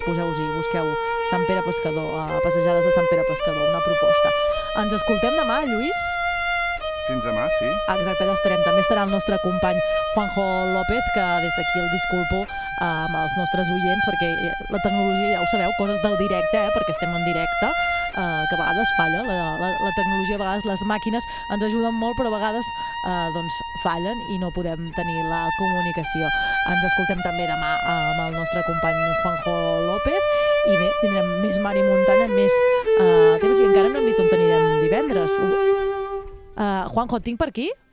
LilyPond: \new Staff \with { instrumentName = "violin" } { \time 4/4 \tempo 4 = 53 ais'2 c''4 d''4 | dis''4 f''4 dis''4 d''4 | dis''4 f''2 g''4~ | g''4 f''4 dis''4 f''4 |
g''4 a''4 ais''2~ | ais''2 a''4 g''4 | f''4 e''4 d''2 | c''8 b'8 a'8 g'8 a'4 g'4 | }